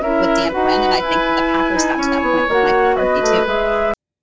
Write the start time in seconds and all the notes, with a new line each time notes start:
0.00 C#4 E4 A#4 E5
0.48 F#4 B4 F#5
0.55 D#4
0.99 E4 G#5
1.73 D#4
1.97 C#4 C#5
2.21 B3
2.48 A#3 F#4 F#5
2.95 B3 B4 D#5
3.21 A3
3.45 G#3 G#4 E5